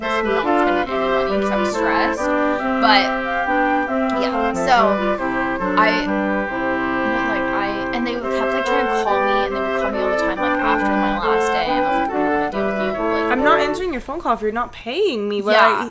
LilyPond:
<<
  \new Staff \with { instrumentName = "flute" } { \time 4/4 \tempo 4 = 139 e''4 f''4 e''4 d''4 | c''4 d''4 e''4. f''8 | g''4 e''4 f''8 e''8 d''4 | c''2 b'4 c''4~ |
c''2. e''4 | fis''4 g''4 e''4 d''4 | g''2 fis''4 g''4 | fis''4 e''2 d''4 | }
  \new Staff \with { instrumentName = "oboe" } { \time 4/4 c''8 b'8 a'8 b'8 c''4 b'4 | a'4 g'2.~ | g'2 c''8 a'8 b'4 | g'4 a'4 g'2~ |
g'2. c''4~ | c''4 d''4 c''8. b'16 a'4 | d''8 c''8 b'4 c''4 b'4 | a'4 b'4 cis''4 a'4 | }
  \new Staff \with { instrumentName = "clarinet" } { \time 4/4 a'8 g'8 f'4 g'4. f'8 | e'4 d'4 c'2 | d'4 c'2 g'8 f'8 | e'4 d'2 e'4~ |
e'2. g'4 | a'4 g'2 fis'8 e'8 | d'2 a'4 d'8 e'8 | fis'8 a'8 g'8 fis'8 e'4 fis'4 | }
  \new Staff \with { instrumentName = "bassoon" } { \time 4/4 a4 d'4 c'4 g4 | a4 b4 c'2 | b4 c'8 b8 a8 f8 g4 | c4 fis4 g4 c4~ |
c2. c'4 | b8 a8 b4 c'2 | b8 a8 g4 a4 b8 cis'8 | d'4 g4 a4 d4 | }
>>